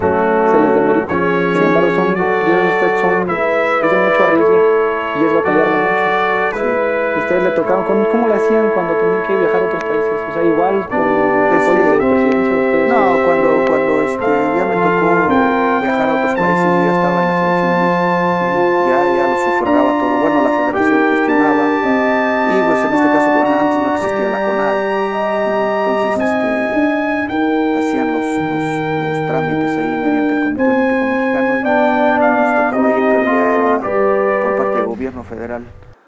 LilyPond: <<
  \new Staff \with { instrumentName = "trumpet" } { \time 4/4 \tempo 4 = 55 fis'4 cis''4 d''4 e''8 d''8 | cis''4 d''4 b'4 cis''4~ | cis''2 d''4 e''4~ | e''4 f''4 g''4 a''4~ |
a''2 ais''4 g''8 a''8~ | a''4. ais''2~ ais''8 | gis''4 g''2. | gis''4 g''8 f''8 dis''4 d''4 | }
  \new Staff \with { instrumentName = "horn" } { \time 4/4 cis'4 gis'4 a'4 b'4 | a'2 b'4 a'4~ | a'2 g'2~ | g'4 a'4 ais'8 c''4.~ |
c''2 d''4 ais'4 | dis''4 d''2 dis''4~ | dis''4 ais'2. | c''4 d''4 g'8 a'8 b'4 | }
  \new Staff \with { instrumentName = "trombone" } { \time 4/4 a4 cis'4 fis'4 e'4~ | e'4 fis'4 e'2~ | e'2 d'4 c'4~ | c'4. f'4 e'8 f'4~ |
f'2. g'4~ | g'4 fis'4 g'2 | dis'1~ | dis'4 d'4 dis'8 f'8 g'4 | }
  \new Staff \with { instrumentName = "tuba" } { \time 4/4 fis4 f4 fis4 gis4 | a4 fis4 gis4 a4~ | a2 b4 c'4~ | c'4 a8 f8 c'4 f4~ |
f4 f'4 d'4 dis'8 d'8 | c'4 d'4 g2 | c'8 d'8 dis'4 dis4 dis'8 d'8 | c'4 b4 c'4 g4 | }
>>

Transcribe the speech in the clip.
se les demerita. Sin Sí. embargo, son yo usted son es de mucho arriesgue y es batallarle mucho. Sí. ¿Ustedes le tocaron con cómo le hacían cuando tenían que viajar a otros países? O sea, igual con Este, apoyos de presidencia ustedes No, sus cuando, medios? cuando este, ya me tocó viajar a otros países, yo ya estaba en la selección de México. Mm, Ya, ya lo sufragaba todo. Bueno, la federación gestionaba y pues en este caso antes no existía la CONADE. Entonces, este, hacían los, los, los trámites ahí mediante el Comité Olímpico Mexicano y, y nos tocaba ir, pero ya era por parte del gobierno federal.